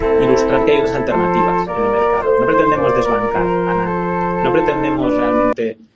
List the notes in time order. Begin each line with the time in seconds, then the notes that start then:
0.00 A3 C4 E4 A4
1.08 F3 F4 A4 C5
1.66 A#3 A#4 D5
2.21 A3 C5
2.75 A#3 D5
3.05 A#4
3.33 F3 C5
3.86 A4
4.44 F4
4.72 D#4
4.97 D4 B4 D5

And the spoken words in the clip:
ilustrar que hay otras alternativas en el mercado. No pretendemos desbancar a nadie. No pretendemos realmente,